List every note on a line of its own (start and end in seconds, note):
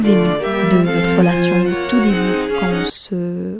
0.00 0.42 D3
0.00 0.39 A3
0.00 0.39 F4
0.00 0.43 D5
0.39 0.80 A#3
0.39 0.81 G4
0.39 0.84 E5
0.45 0.85 G3
0.84 1.69 F3
0.84 1.26 C4
0.84 1.27 A4
0.84 1.22 F5
1.22 1.88 F4
1.22 1.68 C5
1.22 1.63 G#5
1.65 2.07 A#3
1.65 2.11 C#5
1.65 2.48 F#5
1.89 2.09 F#4
2.07 2.48 C4
2.07 2.50 D#4
2.07 2.90 G#4
2.48 2.90 C#4
2.48 2.70 C#4
2.48 2.72 F5
2.70 2.90 D#4
2.70 2.90 F#5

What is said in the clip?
début de notre relation, au tout début quand on se